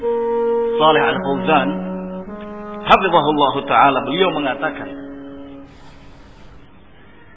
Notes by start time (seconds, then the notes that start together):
0.00 A#3
1.13 F#3
2.25 G#3
3.37 C#3